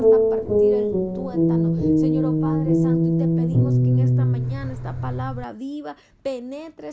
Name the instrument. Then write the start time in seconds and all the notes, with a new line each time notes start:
tuba
0.00 A3
0.48 G#3
0.91 F#3
1.33 E3
1.79 D#3
2.64 E3
3.53 B2